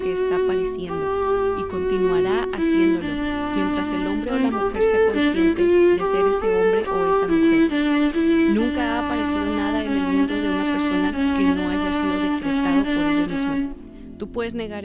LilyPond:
\new Staff \with { instrumentName = "viola" } { \time 4/4 \tempo 4 = 140 fis'2 g'2 | fis'2 e'4 d'4~ | d'2 c'8 g'8 a'4 | d'8 e'8 f'4 g'4 a'4 |
g'4 e'4 d'4 e'4 | d'2. cis'4 | d'2 cis'4 d'4~ | d'4 cis'4 d'4 cis'4 | }